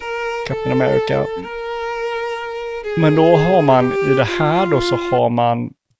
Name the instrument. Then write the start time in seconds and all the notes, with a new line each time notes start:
violin
0.00 A#4
0.49 A4
1.42 A#4
2.83 G#4
3.78 G4
4.27 F4